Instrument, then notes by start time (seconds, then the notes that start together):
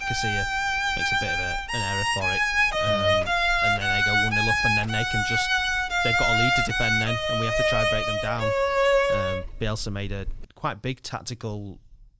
violin
0.00 G5
1.68 A#5
2.21 G#5
2.71 D#5
3.26 F5
3.81 F#5
4.31 G#5
4.89 F#5
5.89 F5
6.69 F#5
7.05 D#5
8.39 C#5